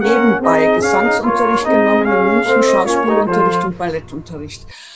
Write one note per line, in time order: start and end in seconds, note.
0.00 0.39 A#3
0.00 0.43 C#4
0.00 0.40 A#4
0.00 0.41 F#5
0.39 0.79 C4
0.39 0.82 D#4
0.39 1.21 G#4
0.39 0.81 D#5
0.80 1.20 C#4
0.80 1.02 C#4
0.80 1.22 F5
1.03 1.22 D#4
1.22 1.66 A#3
1.22 1.63 F4
1.22 1.63 A#4
1.22 1.64 C#5
1.64 2.05 C4
1.64 2.04 D#4
1.64 2.46 G#4
1.64 2.04 D#5
2.04 2.45 C#4
2.04 2.65 F5
2.45 2.85 A3
2.45 2.86 C4
2.45 2.84 C5
2.66 2.85 D#5
2.84 3.25 A#3
2.84 3.07 C#4
2.84 3.04 F4
2.84 3.26 C#5
3.05 3.28 D#4
3.05 3.26 G4
3.25 3.66 F3
3.25 3.71 F4
3.25 3.67 A4
3.25 3.67 C5